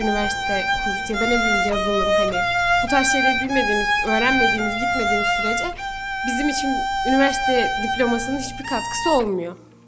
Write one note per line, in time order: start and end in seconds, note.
0.00 1.13 G5
1.13 1.70 F5
1.72 2.30 D#5
2.32 2.87 F5
2.87 3.44 G5
3.49 4.06 G#5
4.06 4.58 G5
4.58 5.73 F5
5.77 8.63 G5
8.63 9.21 A#5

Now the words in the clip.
üniversite kursu ya da ne bileyim yazılım hani bu tarz şeyleri bilmediğimiz, öğrenmediğimiz, gitmediğimiz sürece bizim için üniversite diplomasının hiçbir katkısı olmuyor.